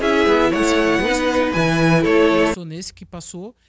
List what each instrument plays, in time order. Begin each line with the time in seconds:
0.00 cello C#4, viola E4, violin G#4 E5
0.26 cello B3
0.50 cello A3, violin C#5 F#5
0.99 cello B3, viola D#4, violin B4
1.51 cello E3, viola E4, violin G#5
2.01 cello A3, violin A4 C#5